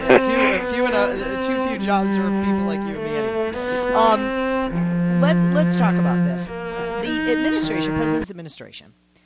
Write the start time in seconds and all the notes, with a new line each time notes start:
0.00 C4
0.55 B3
1.19 C4
1.77 G3
2.94 A3
3.53 B3
4.11 C4
4.71 F3
6.46 A#3
7.05 D#4
7.62 D#3